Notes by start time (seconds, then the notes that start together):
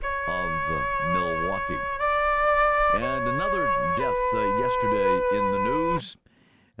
0.02 C#5
1.99 D5
3.00 C#5
3.99 B4